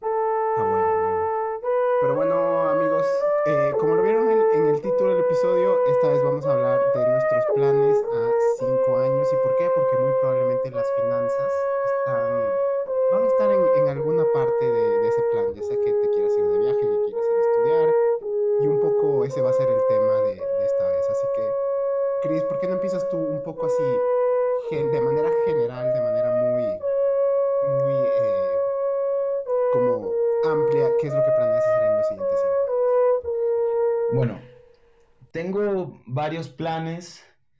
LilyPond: \new Staff \with { instrumentName = "horn" } { \time 4/4 \tempo 4 = 56 a'4. b'8 cis''4 d''8 a'8~ | a'8 b'4. cis''8 dis''8 gis'8 ais'8 | c''2 cis''2 | c''4 ais'4. gis'4. |
ais'4 gis'4 c''4 cis''4~ | cis''2 b'4 ais'4 | dis''4 cis''2~ cis''8 b'8 | ais'4 dis''4 cis''8 b'8 ais'4 | }